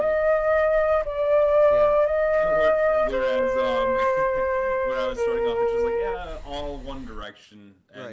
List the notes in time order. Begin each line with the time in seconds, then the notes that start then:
0.00 D#5
1.04 D5
2.06 D#5
3.11 C5
5.16 A#4